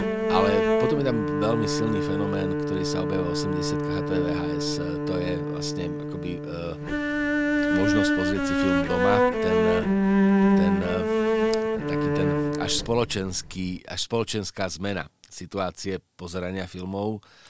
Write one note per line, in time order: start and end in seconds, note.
0.00 0.97 A3
0.97 6.87 D3
6.89 8.36 D4
8.36 8.85 C#4
8.87 9.32 B3
9.32 9.81 A3
9.85 10.81 G3
10.81 11.79 A3
11.79 12.77 D3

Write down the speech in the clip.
Ale potom je tam veľmi silný fenomén, ktorý sa objavil v 80 a to je VHS. Eh, to je vlastne akoby uh, možnosť pozrieť si film doma, ten, ten taký ten až spoločenský, až spoločenská zmena situácie pozerania filmov,